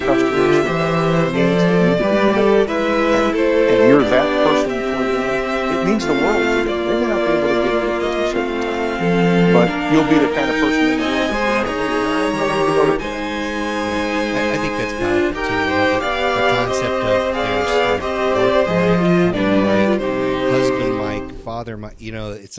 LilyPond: <<
  \new Staff \with { instrumentName = "violin" } { \time 4/4 \tempo 4 = 90 e''2 d''2 | e''4 c''4 d''4 e''4~ | e''4 f''4 d''2 | dis''8 f''2. g''8~ |
g''8 gis''4 ais''2 gis''8~ | gis''2. g''4 | f''4 dis''4 f''4 dis''8 d''8 | dis''4 d''4 c''2 | }
  \new Staff \with { instrumentName = "violin" } { \time 4/4 g'4 c''2 b'8 a'8 | b'4 a'4 g'2~ | g'4 f'2.~ | f'4. a'4 ais'4.~ |
ais'8 dis''8 c''8 cis''2 c''8~ | c''2. ais'8 c''8 | d''4 c''4 d''4 c''4~ | c''4 b'4 g'2 | }
  \new Staff \with { instrumentName = "viola" } { \time 4/4 e'8 f'8 g'4 a'4 g'4 | e'2 d'4 c'4~ | c'2 ais2~ | ais8 c'2 d'4 dis'8~ |
dis'4 gis'4. g'4 dis'8~ | dis'2~ dis'8 f'8 g'4~ | g'2 gis'4 g'4 | gis'8 f'8 d'8 dis'16 f'16 dis'2 | }
  \new Staff \with { instrumentName = "cello" } { \time 4/4 c8 d8 e4 f4 g4 | gis4 a4 b4 c'4~ | c'4 a4 ais2~ | ais8 a4 f4 ais4 dis'8~ |
dis'8 c'8 gis8 dis'4 dis4 gis8~ | gis2~ gis8 d'8 dis'4 | b4 c'4. b8 c'4 | f4 g4 c2 | }
>>